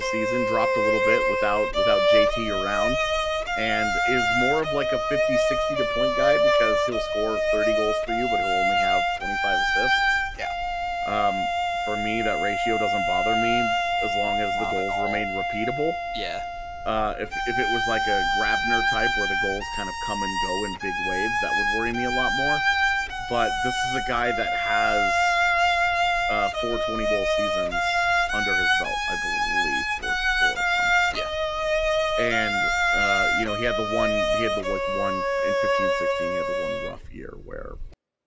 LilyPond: \new Staff \with { instrumentName = "violin" } { \time 4/4 \tempo 4 = 52 c''4. d''8 dis''4 f''4 | dis''4 d''4 dis''4 f''4 | g''4 f''2.~ | f''2. g''4~ |
g''4 ais''4 gis''4 g''4 | fis''4 f''2 dis''4 | f''8 fis''8 gis''4 fis''8 f''8 dis''4 | f''4 dis''4 cis''2 | }